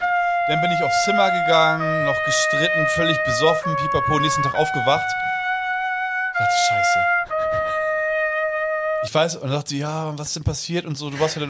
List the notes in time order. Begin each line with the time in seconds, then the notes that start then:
0.00 F5
1.79 D#5
3.62 C#5
4.55 F#5
6.34 F5
7.30 D#5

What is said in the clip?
Dann bin ich aufs Zimmer gegangen, noch gestritten, völlig besoffen, pipapo, nächsten Tag aufgewacht. Ich dachte, scheiße. Ich weiß, und dachte ja, was ist denn passiert und so, du warst ja dann